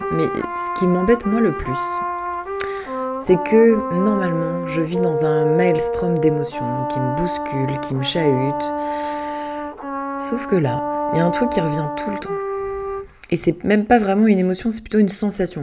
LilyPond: \new Staff \with { instrumentName = "trombone" } { \time 4/4 \tempo 4 = 147 g'4 f'2 g'4 | f'2 g'4 c'4 | d'4 c'2. | ais1 |
d'2.~ d'8 cis'8 | d'1 | cis'2 d'2~ | d'2 g'2 | }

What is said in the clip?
Mais ce qui m'embête moi le plus, c'est que normalement, je vis dans un maelstrom d'émotions qui me bouscule, qui me chahute. Sauf que là, il y a un truc qui revient tout le temps. Et c'est même pas vraiment une émotion, c'est plutôt une sensation.